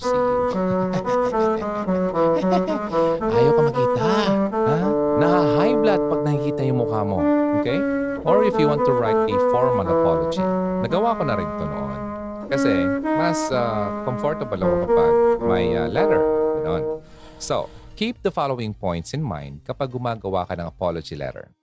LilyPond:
\new Staff \with { instrumentName = "bassoon" } { \time 4/4 \tempo 4 = 113 b4 fis4 b8 a8 gis8 fis8 | e8 fis8 gis8 e8 a16 ais8. b8 a8 | g8 a8 d2.~ | d4. d'4 cis'4 b8 |
a8 b8 a8 b4 e4 fis8~ | fis8 gis2. cis'8~ | cis'8 dis'4 gis2 f8 | ais4 ais,4 dis2 | }